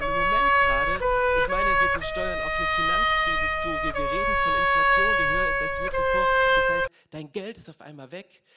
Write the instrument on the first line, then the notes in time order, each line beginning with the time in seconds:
oboe
0.00 C#5
1.00 B4
1.48 C#5
2.00 D#5
3.93 C#5
5.92 C5